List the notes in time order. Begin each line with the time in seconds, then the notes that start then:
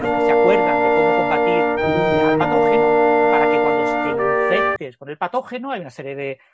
0.00 A#3 D4 A#4 F5
1.77 D#4 G5
1.84 D#3
1.94 F3
2.11 D#3
2.38 A#3 D4 F5
4.17 G4 D5